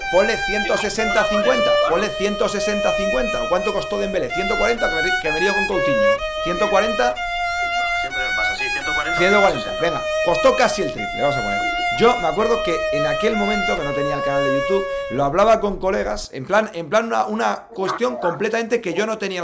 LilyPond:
\new Staff \with { instrumentName = "violin" } { \time 4/4 \tempo 4 = 126 g''2 f''8 dis''8 d''4 | dis''1~ | dis''4 f''4 fis''4 gis''4 | cis''4 dis''2 f''4~ |
f''4 fis''4 gis''8 fis''8 f''4 | dis''2. f''4~ | f''2 dis''2 | f''4 cis''2. | }